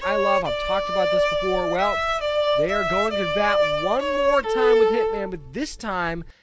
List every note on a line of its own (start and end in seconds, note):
0.00 0.44 C#5
0.45 1.78 D5
1.78 2.21 E5
2.21 2.65 D5
2.68 3.10 E5
3.10 3.98 D5
3.99 4.42 C#5
4.42 5.31 A4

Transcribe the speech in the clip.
I love. I've talked about this before. Well, they are going to bat one more time with Hitman, but this time